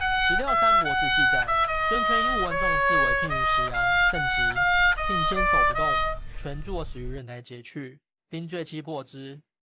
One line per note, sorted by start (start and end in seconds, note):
0.00 0.41 F#5
0.46 0.84 E5
0.84 1.46 F#5
1.47 1.67 E5
1.67 2.49 D#5
2.49 3.28 C#5
3.28 3.69 D#5
3.73 4.13 F5
4.13 4.54 F#5
4.55 4.95 F5
4.96 5.35 D#5
5.35 5.74 D5
5.74 6.15 D#5